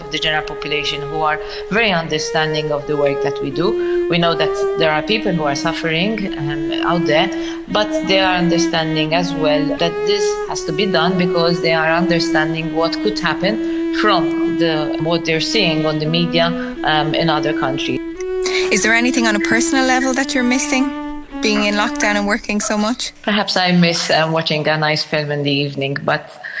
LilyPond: \new Staff \with { instrumentName = "viola" } { \time 4/4 \tempo 4 = 86 gis'2. ais'4 | gis'4 f'4 g'4 dis'4~ | dis'4 e'2 dis'4 | e'8 dis'8 cis'4 gis'4 fis'4~ |
fis'4 e'4 dis'4 e'4~ | e'2 dis'4 b4 | e'2 fis'4 e'4~ | e'4 d'4. cis'8 d'4 | }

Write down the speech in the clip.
of the general population who are very understanding of the work that we do. We know that there are people who are suffering um, out there, but they are understanding as well that this has to be done because they are understanding what could happen from the what they're seeing on the media um, in other countries. Is there anything on a personal level that you're missing? Being in lockdown and working so much? Perhaps I miss um, watching a nice film in the evening, but